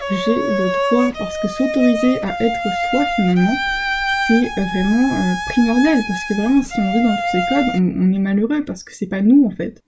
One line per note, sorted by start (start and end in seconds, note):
0.00 1.11 C#5
1.14 2.25 D#5
2.26 3.35 F5
3.35 4.43 G5
4.43 6.65 G#5
6.70 7.79 F5